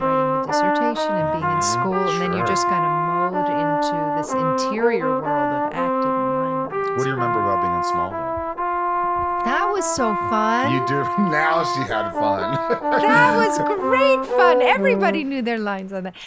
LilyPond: \new Staff \with { instrumentName = "trombone" } { \time 4/4 \tempo 4 = 126 c'4 d'4 dis'4 f'4 | g'4 f'2 d'4~ | d'4 c'4 ais8 c'8 d'4 | c'2 g'4 f'4~ |
f'4 e'4 f'2~ | f'8 e'8 f'2.~ | f'4 e'8 d'8 e'4 d'4~ | d'4 c'4 b4 g4 | }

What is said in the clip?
writing the dissertation and being in Mhm, school, and then you're just kind of mowed into this interior world of acting and line memorizing. What do you remember about being on Smallville? That was so fun. You do. Now she had fun. That was great fun. Everybody knew their lines on that.